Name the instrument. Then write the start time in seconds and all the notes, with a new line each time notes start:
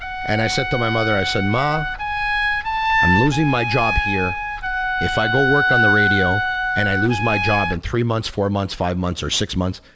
oboe
0.00 F#5
1.98 G#5
2.64 A5
3.30 G#5
4.62 F#5
7.09 G#5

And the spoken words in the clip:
And I said to my mother, I said, Ma, I'm losing my job here. If I go work on the radio and I lose my job in three months, four months, five months, or six months,